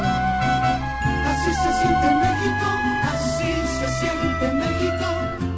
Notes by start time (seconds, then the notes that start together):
0.00 F#5
0.80 G#5
1.56 F#5
2.32 G#5
3.09 E5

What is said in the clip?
Así se siente México, así se siente México,